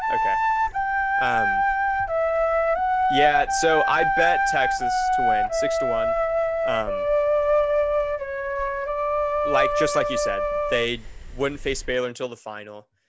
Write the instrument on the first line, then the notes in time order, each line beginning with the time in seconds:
flute
0.00 A5
0.72 G5
2.07 E5
2.75 F#5
3.46 G5
4.79 F#5
5.48 E5
6.85 D5
8.18 C#5
8.85 D5